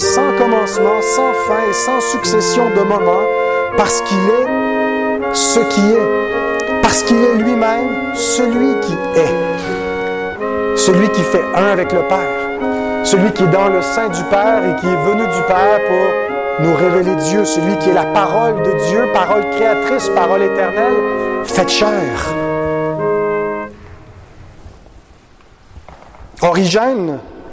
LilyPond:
<<
  \new Staff \with { instrumentName = "trumpet" } { \time 4/4 \tempo 4 = 81 d''4 f''4 d''4 c''4 | f''4 cis''4 dis''4 f''4 | dis''2 f''4. fis''8 | gis''4 fis''4 dis''2 |
f''4 fis''4 f''4 fis''4 | f''4 dis''4 f''4 g''4~ | g''4 dis''4 f''4 dis''4~ | dis''4 cis''2 c''4 | }
  \new Staff \with { instrumentName = "horn" } { \time 4/4 ais'4 c''4. ais'8 a'4 | c''4 ais'4 gis'2~ | gis'2. ais'4 | b'4 ais'4 gis'2~ |
gis'2. ais'4 | gis'8 ais'8 c''4 cis''8 c''8 ais'4~ | ais'4 c''4 gis'4 ais'4 | gis'8 fis'8 f'4 ais'4 gis'4 | }
  \new Staff \with { instrumentName = "trombone" } { \time 4/4 g'4 f'2.~ | f'2 dis'4 cis'4 | c'8 cis'8 dis'8 c'8 cis'2~ | cis'2 c'2 |
cis'4 dis'4 cis'4. dis'8 | f'8 fis'8 gis'2 dis'4~ | dis'2 cis'2 | c'4 cis'4 dis'2 | }
  \new Staff \with { instrumentName = "tuba" } { \time 4/4 g4 a4 ais4 f4 | a4 ais4 c'4 cis'4 | gis8 ais8 c'8 gis8 cis'8 c'8 ais8 gis8 | fis8 f8 fis4 gis2 |
cis'4 c'4 cis'4 ais8 c'8 | cis'4 gis4 cis'4 dis'4 | dis4 gis4 cis'4 g4 | gis4 ais4 dis4 gis4 | }
>>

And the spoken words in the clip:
sans commencement, sans fin et sans succession de moments, parce qu'il est ce qui est, parce qu'il est lui-même celui qui est, celui qui fait un avec le Père, celui qui est dans le sein du Père et qui est venu du Père pour nous révéler Dieu, celui qui est la parole de Dieu, parole créatrice, parole éternelle, faite chair. Origène,